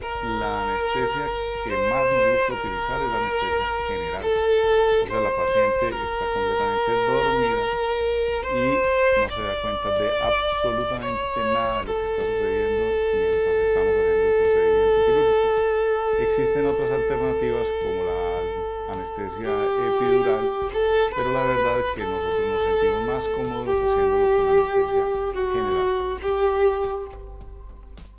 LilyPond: \new Staff \with { instrumentName = "violin" } { \time 4/4 \tempo 4 = 71 ais'2 c''4 ais'4~ | ais'4 a'4 c''4 ais'4~ | ais'2 c''4 d''4~ | d''4 cis''4 a'2~ |
a'1~ | a'2. g'4~ | g'8 a'8 b'4 a'2 | g'2 fis'4 g'4 | }